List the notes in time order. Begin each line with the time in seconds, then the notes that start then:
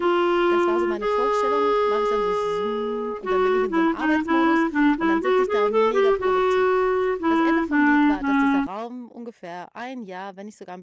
0.00 F4
0.98 G#4
3.23 F#4
3.69 E4
3.98 D#4
4.25 E4
4.71 D4
4.97 E4
5.21 F#4
5.47 G#4
5.71 A4
5.93 G4
6.18 F#4
7.19 E4
7.67 D4
8.18 C#4